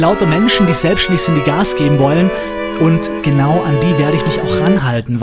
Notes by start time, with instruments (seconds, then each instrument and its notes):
0.00 cello C#4, viola G4, violin A#4 E5
0.41 cello B3, violin B4
0.78 cello A#3, viola F#4, violin C#5 F#5
1.22 violin E5
1.60 cello B3, violin B4 D5
2.03 cello A3
2.40 cello G#3, viola E4
3.22 cello A3, violin A4 C#5
4.00 cello G#3, viola F#4
4.41 cello F#3, violin D5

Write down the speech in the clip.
lauter Menschen, die selbstständig sind, die Gas geben wollen. Und genau an die werde ich mich auch ranhalten,